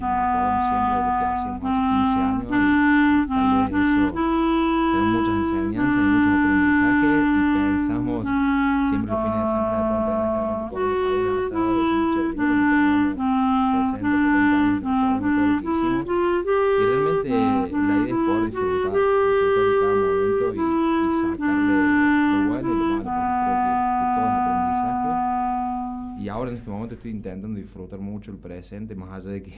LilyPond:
\new Staff \with { instrumentName = "clarinet" } { \time 4/4 \tempo 4 = 73 b2 c'4 d'4 | c'8 d'8 e'2 d'4~ | d'2 cis'4 a4~ | a4 fis'4 e'4 d'4 |
c'4 d'4 c'8 d'8 e'8 f'8 | g'4 c'8 d'8 e'8 fis'8 g'4~ | g'4 e'4 d'4. e'8 | b1 | }